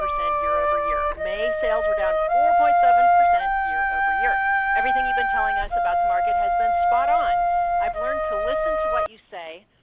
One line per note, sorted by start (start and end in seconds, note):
0.00 1.13 D5
1.16 2.28 D#5
2.28 3.38 F5
3.38 5.64 G5
5.70 7.94 F5
7.94 9.06 D#5